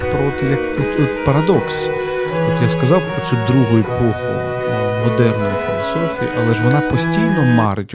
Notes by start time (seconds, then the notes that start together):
0.00 B3 D#4 F#4 B4
0.38 A#3
0.78 G#3 G#4
1.15 A#4
1.51 D#3 F#4 B4
2.30 E3 G#4 C#5
3.07 F#3 F#4 A#4
3.81 B2 B4 D#5
4.61 B3
5.00 A3
5.35 G#3 B3 E5
5.78 C#4
6.13 B3 F#5
6.20 D#4
6.92 E3 E4 G#5
7.31 D#4